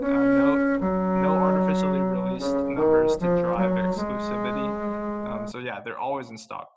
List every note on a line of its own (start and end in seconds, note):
0.00 0.79 C#4
0.80 2.38 F#3
2.38 2.76 C#3
2.76 3.15 D#3
3.20 3.56 F3
3.56 3.95 F#3
3.95 5.52 G#3